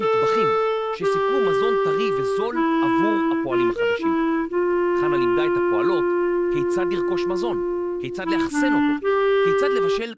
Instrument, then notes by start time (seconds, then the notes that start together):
clarinet
0.00 A4
1.00 G4
2.52 E4
3.48 F4
3.75 A#4
3.99 E4
4.48 F4
8.23 E4
8.50 D4
9.01 G4